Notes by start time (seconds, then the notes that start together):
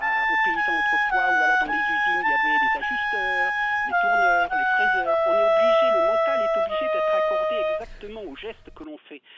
0.00 A5
0.55 G#5
1.10 F#5
1.67 G#5
2.22 A5
2.80 G#5
3.90 F5
4.49 F#5
5.04 E5
6.68 D#5